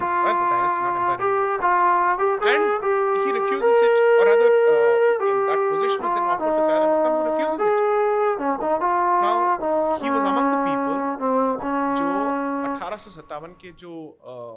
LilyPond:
\new Staff \with { instrumentName = "trombone" } { \time 4/4 \tempo 4 = 150 f'2. g'4 | f'4. g'8 gis'4 g'4~ | g'4 ais'2.~ | ais'4 g'2 f'4 |
dis'2. gis'4~ | gis'4 cis'8 dis'8 f'2 | dis'4 cis'2. | c'4 cis'2. | }